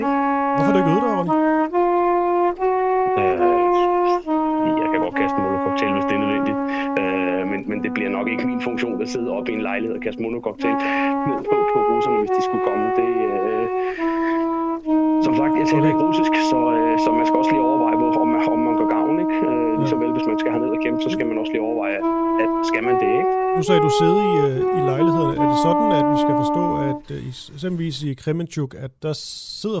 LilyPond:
\new Staff \with { instrumentName = "saxophone" } { \time 4/4 \tempo 4 = 71 cis'4. dis'8 f'4 fis'4 | f'4 dis'4 cis'2~ | cis'4 b2.~ | b8 cis'4 gis'4 fis'4.~ |
fis'8 e'4 dis'2~ dis'8~ | dis'1~ | dis'2 e'4 fis'4 | gis'4 fis'8 e'8 d'2 | }